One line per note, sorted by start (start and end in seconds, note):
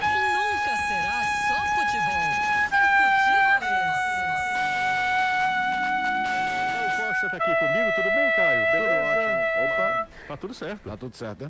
0.00 2.69 G#5
2.70 3.60 G5
3.60 7.39 F#5
7.39 10.07 E5